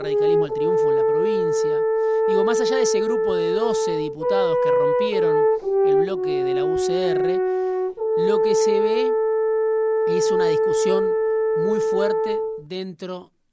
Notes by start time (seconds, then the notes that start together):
0.00 G#4
0.48 A4
4.19 B4
5.12 A4
5.62 G4
6.06 F#4
7.97 A4